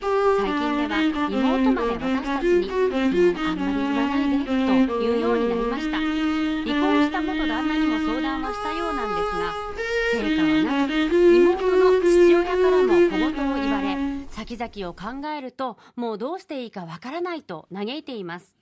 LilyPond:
\new Staff \with { instrumentName = "viola" } { \time 4/4 \tempo 4 = 135 g'4 d'4 dis'8 d'8 c'4 | ais8 c'8 cis'8 f'8 fis'8 c'8 f'8 dis'8 | cis'2 c'4 ais4~ | ais4 dis'2 d'4 |
dis'2. gis'4~ | gis'2 ais'4 dis'4 | cis'8 dis'8 f'4 fis'4 f'4 | fis'4 f'8 dis'8 cis'2 | }